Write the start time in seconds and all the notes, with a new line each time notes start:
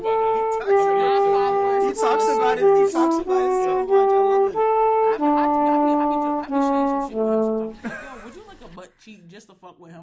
0.00 A4
0.63 G4
1.95 A4
2.57 G4
2.90 E4
3.23 F#4
3.85 G4
4.53 A4
5.16 D4
6.45 C#4
7.08 A3